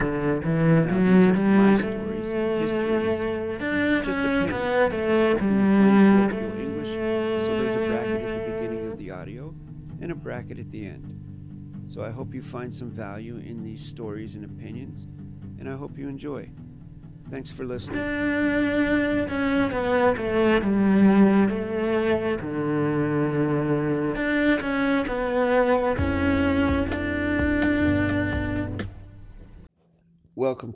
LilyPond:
\new Staff \with { instrumentName = "cello" } { \time 4/4 \tempo 4 = 67 d8 e8 fis8 g8 a2 | d'8 cis'8 b8 a8 g4 a4~ | a2 d2~ | d1~ |
d1 | d'4. cis'8 b8 a8 g4 | a4 d2 d'8 cis'8 | b4 cis'4 d'2 | }